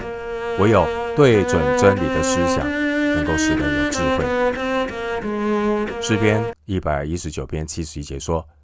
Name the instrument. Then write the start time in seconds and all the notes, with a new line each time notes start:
cello
0.00 A#3
1.33 B3
1.97 C4
2.61 D4
3.26 D#4
3.60 D4
3.93 C4
4.21 B3
4.55 C4
4.89 A#3
5.22 G#3
5.89 A#3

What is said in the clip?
唯有对准真理的思想，能够使人有智慧。诗篇一百一十九篇七十一节说